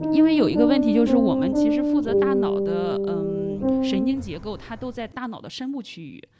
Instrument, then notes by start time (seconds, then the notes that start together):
tuba
0.00 D#4
0.54 D4
1.06 C4
1.52 D4
2.07 G3
3.61 C4